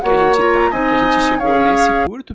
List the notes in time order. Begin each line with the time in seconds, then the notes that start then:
0.00 A#3 F#4 C#5 F#5
0.38 F4 A#5
0.70 C4 D#4 D#5 G#5
1.38 C#4 G#4 C#5 F5